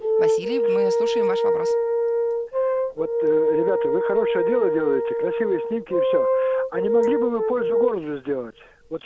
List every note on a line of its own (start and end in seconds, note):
0.00 0.42 A4
0.42 2.51 A#4
2.51 2.93 C5
2.96 5.89 A#4
5.89 6.72 C5
6.72 7.34 A#4
7.34 7.55 A4
7.55 7.97 A#4